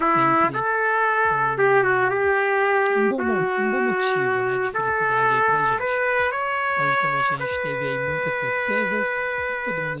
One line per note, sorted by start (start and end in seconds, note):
0.00 0.52 E4
0.53 1.58 A4
1.58 1.83 G4
1.83 2.10 F#4
2.10 3.15 G4
3.18 4.73 F#4
4.73 5.79 A4
5.79 6.31 B4
6.31 7.37 C#5
7.39 9.98 B4